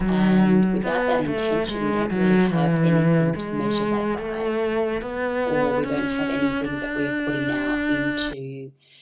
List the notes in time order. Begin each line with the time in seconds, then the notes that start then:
0.00 F#3
0.83 B3
1.26 A3
1.68 G#3
2.10 F#3
2.50 E3
3.35 G#3
4.18 A3
5.01 B3
5.83 C#4
6.64 D4